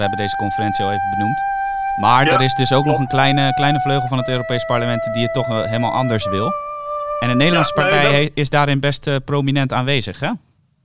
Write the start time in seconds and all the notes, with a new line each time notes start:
0.00 G5
3.06 F#5
4.14 E5
6.20 D5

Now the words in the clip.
hebben deze conferentie al even benoemd. Maar er is dus ook nog een kleine, kleine vleugel van het Europees Parlement die het toch helemaal anders wil. En de Nederlandse Ja, nee, partij dat- is daarin best eh, prominent aanwezig, hè?